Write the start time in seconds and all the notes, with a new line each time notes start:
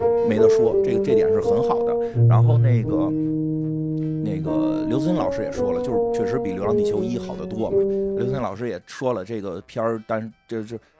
0.00 A#3
0.36 A3
0.71 G3
1.07 A3
1.44 A#3
2.14 A#2
2.83 D#3
4.46 D#4
5.18 C#4
5.56 B3
5.90 A#3
6.62 G#3
6.94 F#3
7.70 G3